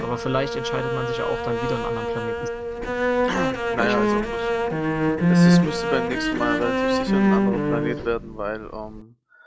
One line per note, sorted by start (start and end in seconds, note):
0.00 2.81 A#3
2.85 3.32 B3
3.32 3.54 C4
3.54 3.78 A#3
3.79 4.24 G#3
4.24 4.70 A#3
4.71 5.18 D#3
5.20 5.64 F3
5.64 6.11 A#3
6.13 6.36 D#4
6.38 6.61 D4
6.61 7.06 C4
7.06 7.52 G3
7.52 7.99 D3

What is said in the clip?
Aber vielleicht entscheidet man sich ja auch dann wieder einen anderen Planeten. Naja, also es, es müsste beim nächsten Mal relativ sicher ein anderer Planet werden, weil ähm,